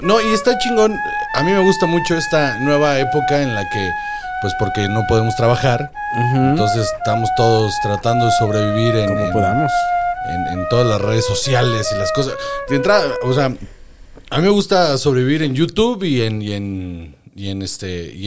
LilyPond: \new Staff \with { instrumentName = "flute" } { \time 4/4 \tempo 4 = 142 cis''4 fis''4 gis''4 a''4~ | a''4 gis''2 fis''4 | gis''2 fis''2~ | fis''2 gis''4 fis''8 f''8 |
dis''8 f''8 fis''4 gis''4 f''4 | dis''2 f''2 | fis''4 dis''4 b'4 cis''4 | dis''4 cis''4 b'2 | }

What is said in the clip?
No, y está chingón. A mí me gusta mucho esta nueva época en la que, pues porque no podemos trabajar, entonces estamos todos tratando de sobrevivir en, Como en- podamos. En, en todas las redes sociales y las cosas. De entrada, o sea, a mí me gusta sobrevivir en YouTube y en, y en, y en este, y